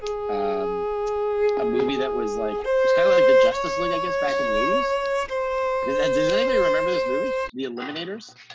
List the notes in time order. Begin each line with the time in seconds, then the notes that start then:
0.00 G#4
2.65 C5
3.52 C#5
5.28 C5